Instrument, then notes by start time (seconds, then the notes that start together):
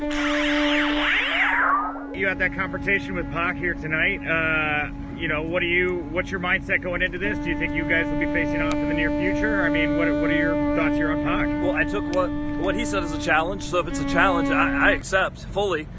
viola
0.00 D4
1.09 C#4
7.22 D4
13.88 C#4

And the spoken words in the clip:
You had that confrontation with Pac here tonight. Uh, you know, what do you? What's your mindset going into this? Do you think you guys will be facing off in the near future? I mean, what what are your thoughts here on Pac? Well, I took what what he said as a challenge. So if it's a challenge, I, I accept fully.